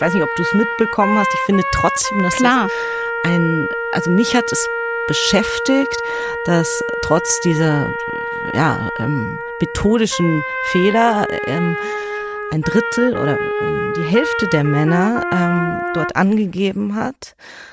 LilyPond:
\new Staff \with { instrumentName = "trumpet" } { \time 4/4 \tempo 4 = 119 ais'2 c''4 cis''4 | c''4 ais'2.~ | ais'1~ | ais'1~ |
ais'1 | c''2 gis'2~ | gis'4 ais'4 gis'2 | ais'4 gis'8 fis'8 f'2 | }